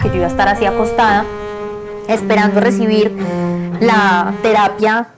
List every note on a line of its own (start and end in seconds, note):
0.01 0.54 C4
0.54 1.07 A#3
1.09 2.16 G#3
2.17 3.22 G3
3.22 3.75 F3
3.77 4.30 G3
4.30 4.80 G#3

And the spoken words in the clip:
que yo iba a estar así acostada esperando recibir la terapia